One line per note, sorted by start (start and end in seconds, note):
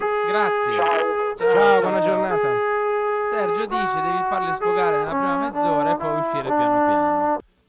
0.00 1.36 G#4
1.39 1.85 A#4
1.85 2.29 D#4
2.29 3.67 G#4
3.70 4.60 F#4
4.60 5.06 G#4
5.10 5.53 C#4
5.53 5.99 D4
5.99 6.45 E4
6.47 7.40 D4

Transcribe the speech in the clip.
Grazie. Ciao. Ciao, buona giornata. Sergio dice devi farli sfogare nella prima mezz'ora e poi uscire piano piano.